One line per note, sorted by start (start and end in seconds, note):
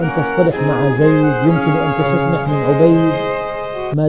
0.00 0.51 A#3
0.00 0.51 C#4
0.00 0.50 A#4
0.00 0.49 F#5
0.51 0.97 C4
0.51 0.98 D#4
0.51 1.00 G#4
0.51 1.21 G#5
0.97 1.47 G#3
0.97 3.69 G#4
0.97 1.49 C5
1.21 1.46 F#5
1.48 1.97 C#4
1.48 2.46 C#5
1.48 2.48 F5
2.02 2.45 C#3
2.45 3.93 G#3
2.45 3.93 C5
2.45 3.94 D#5
3.70 3.94 F#4